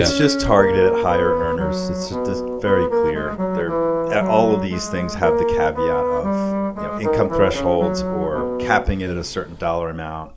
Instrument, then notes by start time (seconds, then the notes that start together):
bassoon
0.00 C#4
0.55 A#3
1.06 B3
1.58 F#3
2.09 B2
2.64 B3
2.89 A#3
3.13 G#3
3.37 F#3
3.67 E3
4.18 F#3
4.69 G#3
5.20 A#3
5.74 B3
6.22 G3
6.75 G#3
7.03 D#3
7.28 E3
7.52 C#3
7.79 F#3
8.32 B2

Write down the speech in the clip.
It's just targeted at higher earners. It's just, just very clear. They're all of these things have the caveat of you know income thresholds or capping it at a certain dollar amount.